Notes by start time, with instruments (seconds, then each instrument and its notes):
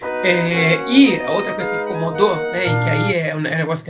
0.01 tuba B3, trombone D#4, horn F#4, trumpet B4
0.50 tuba A#3, trombone C#4, trumpet F#5
1.04 tuba B3, trombone D#4, trumpet D#5
1.57 tuba G#3, horn B4, trumpet F5
1.86 trumpet F#5
1.93 trumpet G#5
2.10 tuba A#3, horn A#4, trumpet F#5
2.63 tuba A#2, trombone D4, trumpet F5
2.89 horn G#4